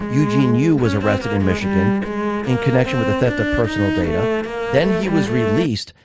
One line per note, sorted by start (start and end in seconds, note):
0.00 0.78 G#3
0.83 1.01 C#4
1.01 1.20 C4
1.20 1.41 A#3
1.41 1.61 G#3
1.61 2.02 G3
2.04 2.44 G#3
2.45 2.84 A#3
2.84 3.25 C4
3.27 3.64 D4
3.64 4.05 D#4
4.05 4.44 A3
4.44 4.82 A#3
4.82 5.02 A3
5.08 5.27 G3
5.27 5.66 A3